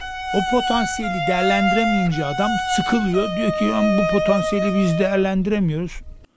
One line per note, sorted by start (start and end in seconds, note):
0.00 1.02 F#5
1.02 2.08 F5
2.11 3.13 F#5
3.13 5.24 D#5